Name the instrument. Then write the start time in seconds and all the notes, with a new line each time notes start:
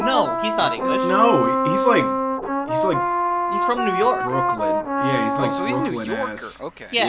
trombone
0.00 E4
0.13 D4
0.24 E4
0.79 C4
2.46 C#4
2.67 D#4
2.92 F4
3.76 F#4
4.31 F4
4.57 D#4
4.84 C#4